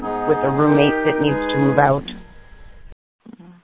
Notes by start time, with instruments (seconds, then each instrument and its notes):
0.00 bassoon G#2, clarinet B3, oboe D#4, flute G#4
0.63 bassoon D#3, clarinet D#4, oboe G4, flute A#4
1.25 bassoon G#3, oboe G#4, flute B4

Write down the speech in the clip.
with a roommate that needs to move out.